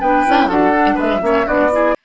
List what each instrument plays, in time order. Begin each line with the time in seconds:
0.00 bassoon B3, clarinet D4, oboe B4, flute G5
0.26 bassoon C#4, clarinet E4
0.48 bassoon D4, clarinet F#4, oboe A4, flute F#5
0.72 clarinet D4
0.94 bassoon G#3, oboe B4, flute E5
1.20 bassoon A#3, clarinet C#4, oboe C#5
1.46 bassoon B3, clarinet D4, oboe F#4, flute D5
1.72 clarinet E4, oboe G#4